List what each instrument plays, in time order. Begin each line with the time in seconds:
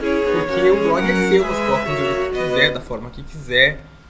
0.00 cello C#4, viola E4, violin G#4 C#5
0.25 cello B3, viola D#4
0.47 cello A#3, viola C#4, violin F#4
0.73 cello G#3, violin G#4
0.94 cello F#3, violin A#4 F#5
1.38 cello G#3, viola G#4, violin B4 E5
1.85 cello A#3, viola F#4, violin C#5
2.32 cello B3, violin B4 D#5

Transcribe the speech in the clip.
Porque o blog é seu, você coloca o conteúdo que quiser, da forma que quiser